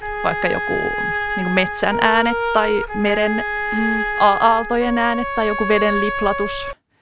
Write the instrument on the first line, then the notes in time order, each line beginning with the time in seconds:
oboe
0.00 G#4
1.90 A#4
2.88 G#4
4.79 C#5